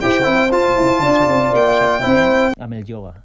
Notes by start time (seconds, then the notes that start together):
0.00 E4 G4 C5 G5
0.23 C4 E4
0.51 F4 A5
0.75 E4
1.02 D4 D5
1.27 C4
1.52 A#3 G5
2.01 C4 E4 C5